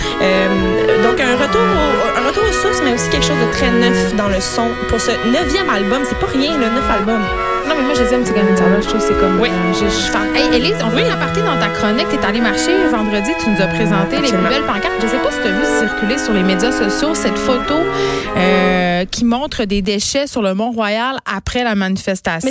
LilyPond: <<
  \new Staff \with { instrumentName = "oboe" } { \time 4/4 \tempo 4 = 102 cis''4. dis''8 e''2 | dis''4 cis''2 dis''4~ | dis''2. e''4 | fis''8 e''8 dis''4 cis''4 e''4 |
fis''2 e''2~ | e''4 fis''4 gis''2 | e''4 fis''2.~ | fis''4 e''2 dis''4 | }
  \new Staff \with { instrumentName = "viola" } { \time 4/4 gis'4 a'4 b'8 d''8 b'8 cis''8 | dis''8 b'4. ais'4 b'4~ | b'1 | cis''4 b'4 a'4 gis'4 |
cis''4 b'2.~ | b'1 | cis''2 b'8 a'8 gis'4~ | gis'2 g'4 gis'4 | }
  \new Staff \with { instrumentName = "cello" } { \time 4/4 e'4. fis'8 gis'2 | fis'4 gis'4 fis'2~ | fis'2. gis'4 | fis'2. e'4~ |
e'4 dis'4 gis'2~ | gis'4 dis'4 e'2~ | e'4 fis'8 e'8 d'4 dis'4~ | dis'4 gis4 ais4 c'4 | }
  \new Staff \with { instrumentName = "cello" } { \time 4/4 cis'8 b8 a4 gis8 fis8 gis8 ais8 | b4 e4 fis4 b,4~ | b,2 b8 ais8 gis4 | ais4 b4 fis4 cis'4 |
a4 b4 e2 | gis4 b4 e'4 e4 | a4 ais4 b4 c'4~ | c'4 cis'4 cis4 gis4 | }
>>